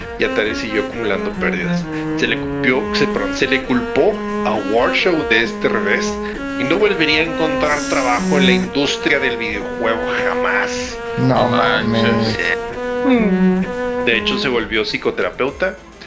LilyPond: \new Staff \with { instrumentName = "cello" } { \time 4/4 \tempo 4 = 132 ais8 c'8 cis'8 c'8 ais8 gis8 fis8 f8 | dis4 cis4 gis4 cis'8 c'8 | ais4 gis4 cis'8 c'8 ais4 | gis2 cis'4 ais4 |
c'4 cis'4 fis4 ais4~ | ais4 b2. | ais4 b4 gis4 ais4 | b4 fis4 b4 gis4 | }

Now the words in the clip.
y Atari siguió acumulando pérdidas. Se le, culpió, se, perdón, se le culpó a Warshow de este revés y no volvería a encontrar trabajo en la industria del videojuego jamás. No, No mames. Hmm. De hecho, se volvió psicoterapeuta.